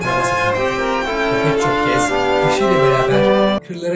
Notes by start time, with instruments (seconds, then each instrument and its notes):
0.00 cello F4, trombone F4, violin C5 G#5
0.54 cello C4, trombone G4, violin G5
0.78 violin A#4
1.05 cello C#4, trombone E4, violin A4
1.57 cello D4, trombone F4, violin F5
2.07 cello B3, trombone D4, violin G4
2.58 cello C4, trombone C4, violin E5
3.09 cello G3, trombone B3, violin D5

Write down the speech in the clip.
araba satın aldı. Ve pek çok kez eşiyle beraber kırlara